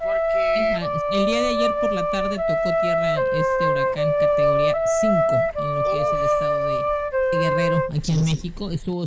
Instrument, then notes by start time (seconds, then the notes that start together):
flute
0.00 E5
0.80 D5
2.37 E5
3.16 C5
3.95 D5
4.73 E5
5.54 D5
7.12 C5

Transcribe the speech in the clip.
Porque El día de ayer por la tarde tocó tierra este huracán categoría 5 en lo que es el estado de, de Guerrero, aquí en México. Estuvo